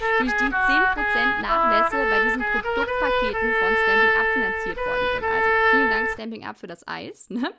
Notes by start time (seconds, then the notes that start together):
0.00 A4
0.26 G#4
0.51 F#4
0.96 G#4
1.47 E4
1.90 A4
2.39 G#4
2.64 A#4
2.86 B4
3.32 A4
4.76 B4
5.21 A4